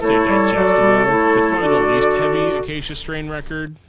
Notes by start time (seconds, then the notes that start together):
0.00 A3 E4 A4 C#5
0.28 G3
0.53 F#3 F#4 D5
0.79 G3
1.04 A3 E4 C#5
1.59 D3 F#4 D5